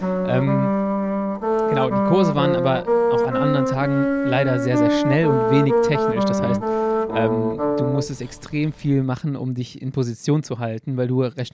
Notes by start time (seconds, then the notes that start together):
0.00 F#3
0.45 G3
1.40 A3
1.89 G3
2.35 F3
2.85 A#3
3.29 C4
3.80 C#4
4.71 D4
5.21 A3
5.68 A#3
5.92 A3
6.14 G3
6.59 A3
7.08 A2
7.56 D3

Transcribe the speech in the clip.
Ähm, genau, die Kurse waren aber auch an anderen Tagen leider sehr, sehr schnell und wenig technisch. Das Mhm. heißt, ähm, du musstest extrem viel machen, um dich in Position zu halten, weil du recht,